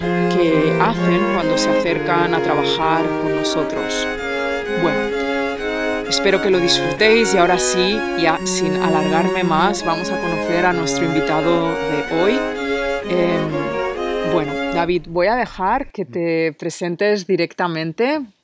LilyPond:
<<
  \new Staff \with { instrumentName = "violin" } { \time 4/4 \tempo 4 = 129 c''2 cis''4 c''4 | ais'1 | fis''4 f''4 fis''4 f''4 | fis''4 f''8 fis''8 gis''4 fis''4 |
gis''2 ais''2~ | ais''4 gis''4. fis''8 f''4~ | f''4 fis''2 f''4 | dis''4 cis''4 dis''4 f''4 | }
  \new Staff \with { instrumentName = "violin" } { \time 4/4 gis'4 g'4 f'4 dis'4 | gis'2 g'2 | gis'1~ | gis'2 cis''8 c''8 ais'4 |
dis''4 cis''2.~ | cis''2 c''4 gis'4~ | gis'4 ais'4 gis'2~ | gis'8 fis'8 f'8 ais'8 gis'2 | }
  \new Staff \with { instrumentName = "horn" } { \time 4/4 f'4 c'8 ais8 gis8 ais8 c'4 | f'2 dis'2~ | dis'4 cis'4 c'4 cis'4 | dis'4 cis'8 dis'8 f'4 fis'4~ |
fis'4 f'4 fis'2~ | fis'8 f'8 dis'8 cis'8 dis'4 cis'4~ | cis'2 dis'4 cis'4 | c'4 cis'8 fis'8 f'8 dis'8 cis'4 | }
  \new Staff \with { instrumentName = "cello" } { \time 4/4 f4 e4 f8 g8 gis4 | d4 cis4 dis4 dis'8 cis'8 | c'4 ais4 gis4 cis'4 | c'4 cis'4 cis4 dis'8 cis'8 |
b4 cis'4 fis2~ | fis4 gis2 cis4 | cis'8 c'8 ais4 c'4 cis'4 | gis4 ais4 c'4 cis'4 | }
>>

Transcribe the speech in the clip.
que hacen cuando se acercan a trabajar con nosotros? Bueno, espero que lo disfrutéis y ahora sí, ya sin alargarme más, vamos a conocer a nuestro invitado de hoy. Em, bueno, David, voy a dejar que te presentes directamente.